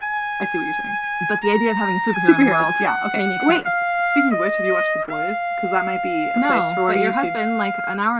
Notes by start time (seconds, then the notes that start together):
0.00 G#5
1.42 A#5
2.14 G#5
2.87 F#5
3.64 F5
4.31 D#5
5.09 F5